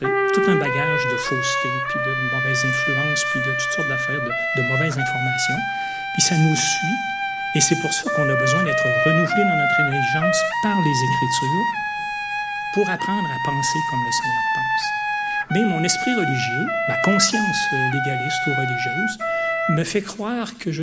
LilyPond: \new Staff \with { instrumentName = "trumpet" } { \time 4/4 \tempo 4 = 97 g'4 b'4 cis''4 d''4~ | d''2. e''4 | fis''4 g''2.~ | g''4 d''4 dis''4 f''4 |
g''8 dis''8 ais''2 gis''4~ | gis''4 ais''2 a''4 | gis''4 fis''2 e''4 | gis''4 fis''2 e''4 | }